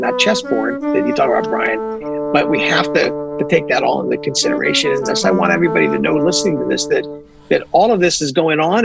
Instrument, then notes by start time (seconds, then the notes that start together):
bassoon
0.00 B3
0.42 C#4
0.80 D4
1.21 A3
2.00 D3
4.41 D4
4.62 C#4
4.82 B3
5.00 A3
5.21 G3
5.62 A3
6.01 D3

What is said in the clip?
that chessboard that you talk about, Brian. But we have to to take that all into consideration. And thus, I want everybody to know, listening to this, that that all of this is going on.